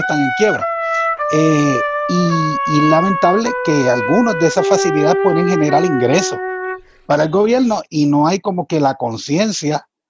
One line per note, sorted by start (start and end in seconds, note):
0.00 0.57 F#5
0.60 1.17 E5
1.18 2.30 D5
2.30 3.43 C#5
3.44 4.56 B4
4.56 5.67 G4
5.67 6.80 F#4